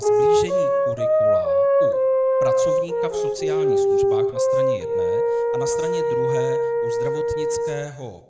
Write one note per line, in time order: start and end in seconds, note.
0.01 0.47 G#4
0.47 0.95 C#5
0.97 1.44 D#5
1.44 1.92 C#5
1.92 2.88 C5
2.88 3.11 A#4
3.11 3.35 G#4
3.39 4.33 G4
4.33 4.80 C5
4.80 7.90 A#4